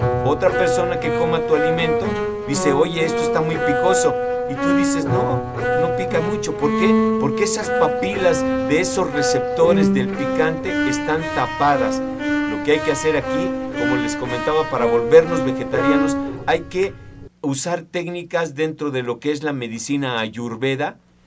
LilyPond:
\new Staff \with { instrumentName = "double bass" } { \time 4/4 \tempo 4 = 118 b,4 b4 ais4 b8 ais8 | gis4 fis4 ais4 b4~ | b4 cis'4 b,4 b4 | gis4 a2 b4 |
c'2 b4 g4 | c'4 d'4 dis'4 c'4 | d'4 dis'4 c'4 d'4 | dis'4 ais4 c'4 cis'4 | }